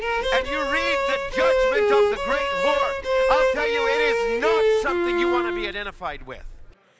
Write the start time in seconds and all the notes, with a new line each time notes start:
0.00 A#4
0.22 C5
0.44 C#5
1.32 C5
1.74 G#4
2.16 C#5
3.04 C5
3.55 A#4
4.42 A4
4.87 F4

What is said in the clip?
and you read the judgment of the great whore, I'll tell you, it is not something you want to be identified with.